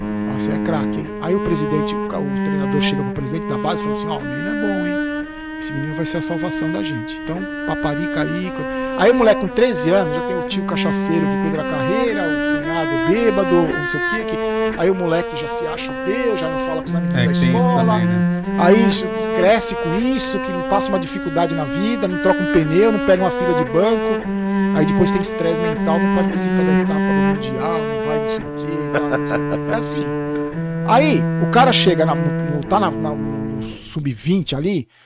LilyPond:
\new Staff \with { instrumentName = "cello" } { \time 4/4 \tempo 4 = 57 gis,4 gis4 g4 gis4 | d'4 dis'2 d'4 | c'4 b4 g4 c'8 d'8 | e'8 c'8 f'8 a8 ais4 c'4 |
f4. g8 a8 ais8 c'4 | cis'4 d'8 cis'8 b8 a8 g4 | a8 g8 fis8 g8 a4 d4~ | d4 e2 a,4 | }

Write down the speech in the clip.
Ó, você é craque, hein? Aí o presidente, o, o, treinador chega pro presidente da base e fala assim: Ó, o menino é bom, hein? Esse menino vai ser a salvação da gente. Então, paparica aí. Aí o moleque com 13 anos já tem o tio cachaceiro que cuida da carreira, o cunhado bêbado, ou não sei o quê, que. Aí o moleque já se acha o Deus, já não fala com os amiguinhos é, da escola. Também, né? Aí cresce com isso, que não passa uma dificuldade na vida, não troca um pneu, não pega uma fila de banco. Aí depois tem estresse mental, não participa da etapa do Mundial, não vai não sei o que e tal. É assim. Aí o cara chega, na, no, no, tá na, na, no, no sub-20 ali,